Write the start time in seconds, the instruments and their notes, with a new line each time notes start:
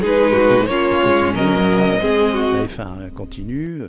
0.00 cello G#3, viola D#4, violin G#4 B4
0.32 violin F#4
0.66 cello A#3, viola C#4, violin F4 C#5
1.02 cello G#3
1.33 cello F#3, violin A#4 D#5
1.97 cello G#3, viola C4, violin G#4
2.34 violin F#4